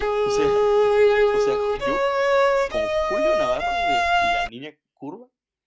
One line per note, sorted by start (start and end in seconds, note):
0.00 1.79 G#4
1.80 2.69 C#5
2.71 3.59 D#5
3.59 4.49 F5